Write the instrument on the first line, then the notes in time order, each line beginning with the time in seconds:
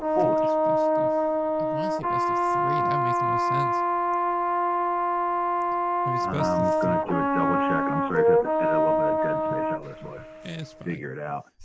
trombone
0.00 D#4
2.03 F4
6.38 D#4
7.10 C#4
8.12 A#3
8.44 D#4